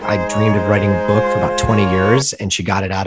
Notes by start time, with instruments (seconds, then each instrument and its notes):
0.00 cello G#3, trombone D#4, violin C5, flute G#5
0.29 violin C#5
0.56 violin C5
1.13 trombone F4
1.67 cello A#3, violin C#5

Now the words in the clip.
I dreamed of writing a book for about 20 years, and she got it out